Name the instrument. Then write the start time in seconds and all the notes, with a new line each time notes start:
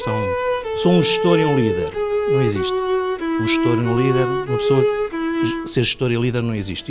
violin
0.00 B4
0.63 A4
1.93 G#4
2.55 F#4
3.19 E4
3.84 F#4
4.47 G#4
5.11 E4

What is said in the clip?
São, sou um gestor e um líder. Não existe. Um gestor e um líder, uma pessoa que ser gestor e líder não existe.